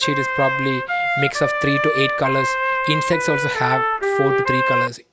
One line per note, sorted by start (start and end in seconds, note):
0.01 0.88 C5
0.88 1.32 F5
1.34 2.23 D5
2.23 3.11 C5
3.11 3.55 B4
3.55 3.99 A4
4.01 4.45 G4
4.45 4.87 C5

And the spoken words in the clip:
sheet is probably mix of 3 to 8 colors. Insects also have 4 to 3 colors